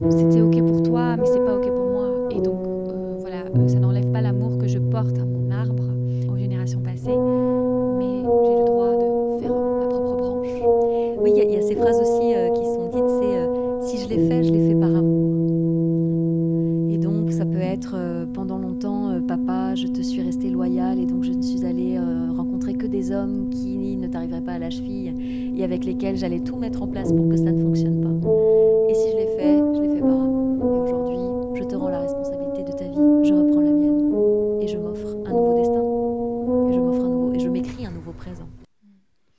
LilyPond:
\new Staff \with { instrumentName = "tuba" } { \time 4/4 \tempo 4 = 51 e4 b4 fis4 b,4~ | b,2 b4 ais4 | b4 ais8 gis8 ais4 b4 | e2. b4~ |
b1~ | b2. e4 | a4 d'8 c'8 b4 cis'4 | d'4 gis4 ais4 b4 | }